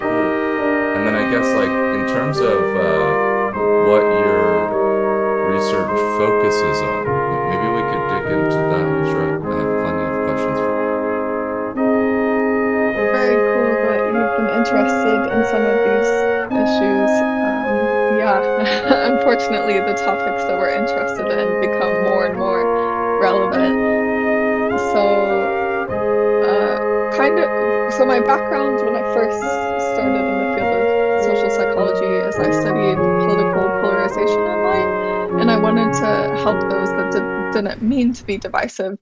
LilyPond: <<
  \new Staff \with { instrumentName = "trumpet" } { \time 4/4 \tempo 4 = 51 dis''2 d''4 c''4 | cis''4 c''4 ais'2 | gis'2 dis''2 | f''4 fis''4 gis''4. fis''8 |
f''2 dis''4 cis''4 | dis''4 f''4 dis''2~ | dis''4 f''2 dis''4 | cis''8 ais'8 c''4 cis''4 ais'4 | }
  \new Staff \with { instrumentName = "horn" } { \time 4/4 ais'4 c''4 ais'4 gis'4 | ais'4 gis'2 g'4 | dis'2 gis'4 c''4 | cis''2 dis''4 c''4 |
cis''2 c''4 ais'4 | gis'4. ais'8 c''2~ | c''4 cis''2~ cis''8 c''8 | cis''4 gis'2~ gis'8 fis'8 | }
  \new Staff \with { instrumentName = "trombone" } { \time 4/4 g'2~ g'8 f'8 dis'4~ | dis'2 f'4 dis'8 cis'8 | c'2 dis'4 gis'4~ | gis'4 ais'4 dis'4 gis'4~ |
gis'2. f'4 | dis'4 f'8 g'8 gis'2~ | gis'2 ais'4. gis'16 fis'16 | gis'8 fis'16 f'16 dis'4 cis'2 | }
  \new Staff \with { instrumentName = "tuba" } { \time 4/4 dis'8 d'8 c'4 g4 gis4 | g4 gis4 cis4 dis4 | gis2 c'4 gis4 | cis'8 c'8 ais4 c'4 gis4 |
cis'2 gis4 ais4 | c'4 cis'4 gis2~ | gis4 cis'8 c'8 ais8 gis8 fis8 dis8 | f8 fis8 gis8 fis8 f8 cis8 fis4 | }
>>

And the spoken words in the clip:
cool. And then I guess like in terms of uh, what your research focuses on, maybe we could dig into that. I'm sure I have plenty of questions for. Very cool that you've been interested in some of these issues. Um, yeah, unfortunately, the topics that we're interested in become more and more relevant. So, uh, kind of, so my background when I first started in the field of social psychology is I studied political polarization online and I wanted to help those that didn't, didn't mean to be divisive,